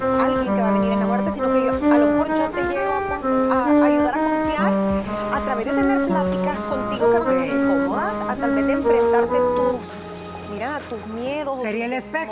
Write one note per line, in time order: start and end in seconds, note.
0.00 0.45 C4
0.45 1.37 G3
1.37 1.80 C4
1.80 2.26 D4
2.27 2.50 D#4
2.52 2.74 F4
2.74 3.20 G4
3.21 3.63 C4
3.63 4.09 D4
4.14 4.57 D#4
4.57 5.03 G3
5.05 5.63 G#3
5.64 6.08 C#4
6.08 6.52 F#3
6.52 6.98 G#3
6.99 7.22 A#3
7.24 7.45 C4
7.45 7.90 C#4
7.90 8.36 G#3
8.36 8.81 C#4
8.83 9.27 A#3
9.27 9.73 B3